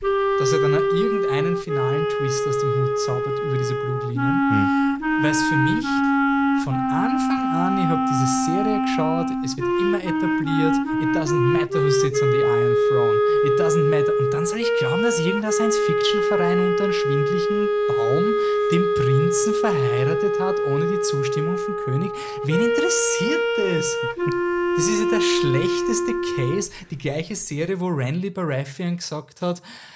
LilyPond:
\new Staff \with { instrumentName = "clarinet" } { \time 4/4 \tempo 4 = 72 g'2 gis'2~ | gis'4 cis'4 dis'4 cis'4 | c'2.~ c'8 f'8 | dis'8 cis'8 dis'8 f'8 g'8 gis'4.~ |
gis'4. ais'4 gis'4.~ | gis'1~ | gis'2. ais'4~ | ais'4 f'2. | }